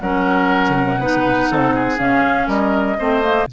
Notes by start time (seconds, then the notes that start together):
0.00 F#3 C#4 A#4 F#5
0.98 B3 D#4 B4
1.50 C4 A4
1.74 G#4
1.98 C#4 F5
2.47 G3 A#4 D#5
2.98 A3 C4 C5
3.22 A#3